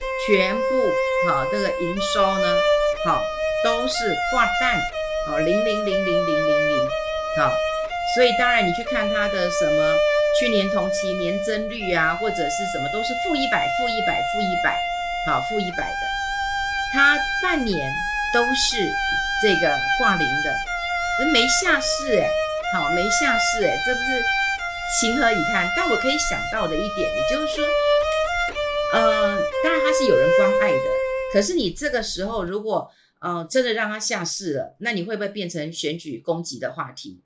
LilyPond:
\new Staff \with { instrumentName = "violin" } { \time 4/4 \tempo 4 = 61 c''2 d''4 dis''4 | f''4 dis''4 d''4 dis''4 | f''4 d''2. | f''1 |
g''2 gis''4 g''4~ | g''4 f''4 dis''4 f''4 | g''4 f''2 dis''4 | d''8 dis''16 f''16 d''4 c''2 | }